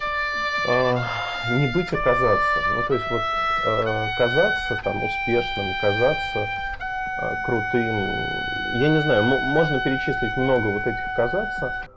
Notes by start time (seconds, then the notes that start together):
0.00 D5
0.95 F5
1.93 D5
2.90 E5
3.85 F#5
4.83 G5
6.79 F#5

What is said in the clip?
э, не быть, а казаться. Ну, то есть вот э, казаться там успешным, казаться э, крутым. Я не знаю, можно перечислить много вот этих казаться,